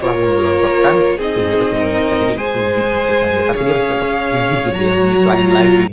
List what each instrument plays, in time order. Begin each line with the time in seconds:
0.00 cello A#3, viola F4, violin A#4 C#5
1.16 cello C4, viola D#4, violin G#4 D#5
1.79 violin A#4
2.36 cello G#3, viola G#4, violin C5 G#5
3.52 cello C#4, violin C#5 F5
4.72 cello F#3, viola F#4, violin A#5
5.31 viola F4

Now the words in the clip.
telah menggelontorkan 725 juta. Jadi rugi nih perusahaan dia. Tapi dia masih tetap gigih gitu ya mengiklanin lagi